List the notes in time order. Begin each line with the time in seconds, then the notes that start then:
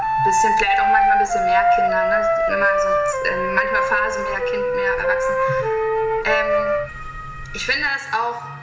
0.00 A5
0.65 G5
1.28 F5
1.88 E5
2.49 D5
3.11 C5
4.38 B4
5.02 C5
5.61 A4
6.26 D5